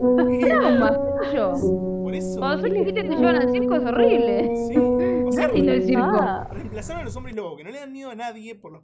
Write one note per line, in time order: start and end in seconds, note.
0.00 0.79 B3
0.80 1.59 C#4
1.60 3.17 F#3
3.17 3.95 B3
3.95 4.73 A#3
4.73 5.52 B3
5.54 6.33 F#3